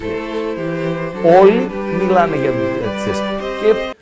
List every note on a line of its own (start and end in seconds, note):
0.00 0.56 A3
0.00 1.12 E4
0.00 0.56 A4
0.00 1.68 C5
0.56 1.13 E3
0.56 1.12 G4
1.12 1.70 F#3
1.12 2.25 D4
1.12 1.70 A4
1.68 2.27 G3
1.68 2.79 G4
1.68 2.24 B4
2.26 2.82 C3
2.26 2.83 E4
2.26 2.83 C5
2.79 3.39 G3
2.79 3.93 G4
2.79 3.36 B4
2.79 3.40 D5
3.38 3.93 C4
3.38 3.93 C5
3.38 3.93 D#5